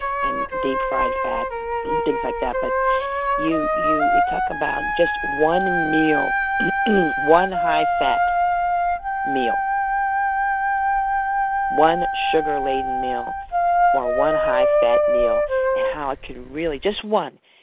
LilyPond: \new Staff \with { instrumentName = "flute" } { \time 4/4 \tempo 4 = 120 cis''4 c''2 ais'4~ | ais'4 c''4 cis''4 dis''4 | f''8 fis''8 gis''2 g''4~ | g''2. f''4~ |
f''2 g''2~ | g''1~ | g''2. f''4 | dis''4 d''2 c''4 | }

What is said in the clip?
and deep fried fat, things like that. But you you, you talk about just one meal, one high fat meal one sugar laden meal or one high fat meal and how it can really just one